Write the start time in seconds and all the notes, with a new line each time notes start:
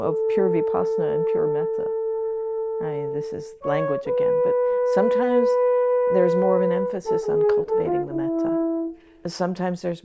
0.00 A4
3.61 C#5
4.05 B4
7.04 A4
7.23 G#4
7.68 A4
7.86 F4
8.10 E4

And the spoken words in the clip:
of pure vipassana and pure metta. I mean, this is language again, but sometimes there's more of an emphasis on cultivating the metta. Sometimes there's